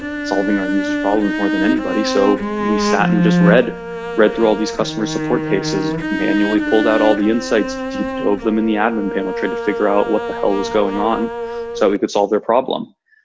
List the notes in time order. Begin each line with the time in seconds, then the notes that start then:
0.00 D4
1.21 D#4
1.77 C4
2.39 G#3
2.99 F3
3.58 A#3
4.78 D#3
6.01 D#4
6.58 D4
7.20 C4
8.38 A#3